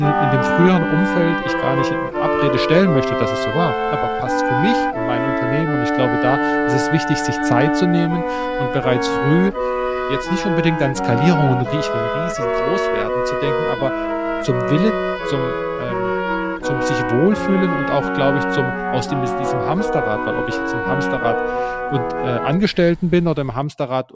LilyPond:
<<
  \new Staff \with { instrumentName = "flute" } { \time 4/4 \tempo 4 = 85 g'8 a'8 b'4 c''4 d''4 | e''4 fis''4 g''4 e''4 | fis''1~ | fis''4. dis''4 gis''4 fis''8~ |
fis''8 e''2 dis''4 e''8~ | e''8 dis''4 cis''2 b'8~ | b'8 cis''4 ais'4 gis'8 fis'4 | b'4 ais'4 b'4 gis'4 | }
  \new Staff \with { instrumentName = "oboe" } { \time 4/4 d'4 g'2 a'8 b'8 | c''2 b'4 a'4~ | a'2.~ a'8 b'8~ | b'8 cis''4 b'2 ais'8~ |
ais'8 b'4 cis''4 b'4. | ais'8 b'2 ais'4 fis'8~ | fis'8 gis'4 fis'4. cis'4 | fis'2.~ fis'8 e'8 | }
  \new Staff \with { instrumentName = "clarinet" } { \time 4/4 b8 c'8 d'4 e'4 f'4 | g'4 a'4 d'4 e'4 | d'1~ | d'8 cis'4 fis'4 e'8 dis'8 cis'8~ |
cis'8 gis'4 fis'2 e'8~ | e'8 fis'4 gis'4 fis'8 e'8 dis'8~ | dis'8 cis'2 b8 ais4 | b8 dis'8 e'8 cis'8 b2 | }
  \new Staff \with { instrumentName = "bassoon" } { \time 4/4 g2 e4 d4 | c4 a4 b4 cis'4 | d'4 d4. d'4 b8~ | b8 ais4 b4 e4 fis8~ |
fis8 gis4 ais4 b8 ais8 gis8~ | gis8 fis4 e4 fis4 b,8~ | b,8 f4 fis2 e8 | dis8 b,8 cis8 fis8 dis8 b,8 e4 | }
>>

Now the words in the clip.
in dem früheren Umfeld ich gar nicht in Abrede stellen möchte, dass es so war, aber passt für mich und mein Unternehmen und ich glaube, da ist es wichtig, sich Zeit zu nehmen und bereits früh jetzt nicht unbedingt an Skalierung und ich will riesig groß werden zu denken, aber zum Willen, zum, ähm, zum sich wohlfühlen und auch, glaube ich, zum aus dem, diesem Hamsterrad, weil ob ich jetzt im Hamsterrad und äh, Angestellten bin oder im Hamsterrad